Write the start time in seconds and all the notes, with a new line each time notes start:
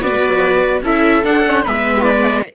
0.00 B3 F#4 B4 D5
0.82 C#4 E4 A4 E5
1.23 D4 F#5
1.46 C#4
1.64 G#3 B3 B4 E5
2.03 D5